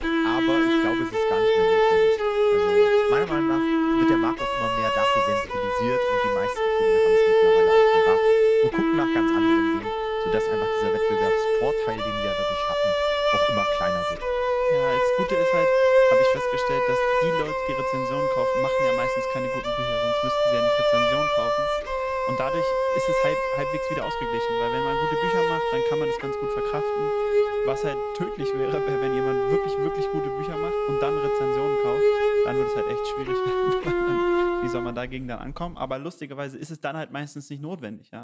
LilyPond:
\new Staff \with { instrumentName = "violin" } { \time 4/4 \tempo 4 = 55 e'4 a'4 gis'4 e'4 | cis''4 b'4 a'2 | e'4 a'2 d''4~ | d''4 b'4 c''4 b'4 |
c''2 d''2 | c''2 ais'2 | gis'2 g'2 | gis'2~ gis'8 fis'8 f'4 | }